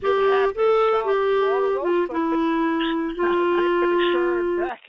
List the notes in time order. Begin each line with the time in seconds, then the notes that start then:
0.02 G4
0.55 A4
1.04 G4
1.81 F4
2.11 E4
3.15 F4